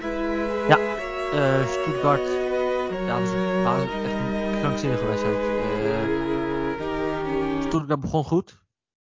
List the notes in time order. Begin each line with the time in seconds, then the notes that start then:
0.00 G#3 E4 B4 E5
0.48 G#4
0.97 A#3 F#4 C#5
1.96 B3 D#5
2.44 B4
2.89 F#3 A#4 C#5
3.89 G3 D#4 D#5
4.81 G#3 G#4 B4
5.80 C#3 E4 A#4
6.78 D#3 D#4 G4
7.24 C#4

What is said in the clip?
Ja, Stuttgart ja, was, een, was echt een krankzinnige wedstrijd. Uh, Stuttgart begon goed.